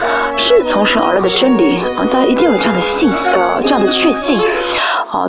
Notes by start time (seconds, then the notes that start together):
0.00 A#3 C#4 C#5 F#5
0.32 E5
0.58 B3 D#4 B4 D#5
0.89 E4
1.21 F#3 F#4 A#4 C#5
1.80 B3 B4 D#5
2.37 A#3 F5
2.43 G#4
2.70 G#3
3.00 A#3 C#4 C#5 F#5
3.61 C4 G#4 D#5 G#5
3.89 F#4
4.18 C#4 F4 C#5
4.52 B4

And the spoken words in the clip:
是从神而来的真理啊，大家一定要有这样的信息，呃，这样的确信啊。